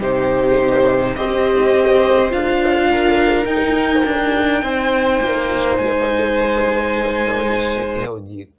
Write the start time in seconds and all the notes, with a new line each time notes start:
0.00 C3 D#4 G4 C5
1.15 C4 G4 C5 D#5
2.29 D4 F4 F5
2.90 A#4
3.45 D#4 G5
4.05 D4
4.62 C4 C5
5.20 A#3
5.76 G#3 G#5